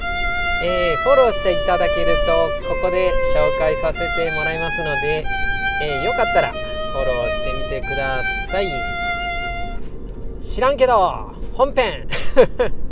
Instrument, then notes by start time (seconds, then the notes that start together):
violin
0.00 F5
0.66 E5
1.29 D5
2.62 C5
3.95 F5
4.25 G5
4.54 G#5
5.23 G5
5.87 F5
6.51 D#5
7.82 G5
8.48 F5